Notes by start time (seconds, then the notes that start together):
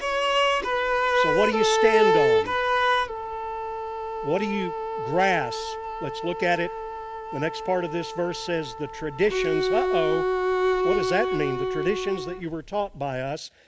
0.00 C#5
0.63 B4
1.52 A4
2.46 B4
3.08 A4
9.30 F#4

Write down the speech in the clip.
So, what do you stand on? What do you grasp? Let's look at it. The next part of this verse says, The traditions, uh oh, what does that mean? The traditions that you were taught by us,